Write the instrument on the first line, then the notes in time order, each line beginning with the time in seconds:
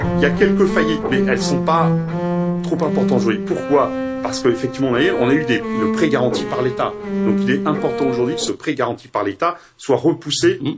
double bass
0.02 F3
0.36 G3
0.67 A3
1.08 G3
1.39 F3
1.75 E3
2.11 F3
2.81 G3
3.53 C4
4.96 A#3
5.61 A3
6.35 G#3
7.05 G3
7.77 A#3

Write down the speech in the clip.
a, quelques faillites, mais elles ne sont pas trop importantes aujourd'hui. Pourquoi? Parce qu'effectivement, on a, on a eu le prêt garanti par l'État. Donc il est important aujourd'hui que ce prêt garanti par l'État soit repoussé mmh.